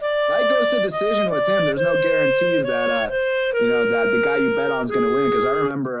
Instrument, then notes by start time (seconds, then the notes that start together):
clarinet
0.00 D5
0.90 D#5
1.30 D5
1.76 C5
2.64 C#5
3.09 C5
3.53 A#4
4.88 G#4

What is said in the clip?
fight goes to decision with him. There's no guarantees that. Uh, you know that the guy you bet on is going to win because I remember